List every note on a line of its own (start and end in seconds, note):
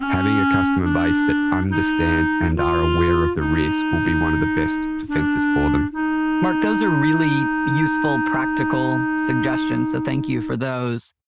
0.00 0.82 C#4
0.82 1.66 D4
1.69 2.53 D#4
2.55 3.37 F4
3.37 5.06 D#4
5.07 5.90 D4
5.90 10.55 D#4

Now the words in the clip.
Having a customer base that understands and are aware of the risk will be one of the best defenses for them. Mark, those are really useful, practical suggestions. So thank you for those.